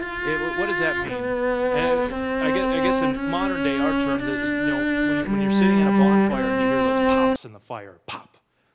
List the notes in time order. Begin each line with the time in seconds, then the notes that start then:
0.00 F4
1.08 B3
2.10 C4
3.14 C#4
4.19 D4
5.26 G3
6.31 C4